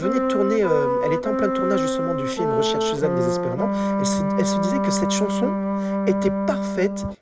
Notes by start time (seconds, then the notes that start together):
0.00 C4
0.62 B3
1.22 C4
2.36 A3
3.01 F3
3.56 G3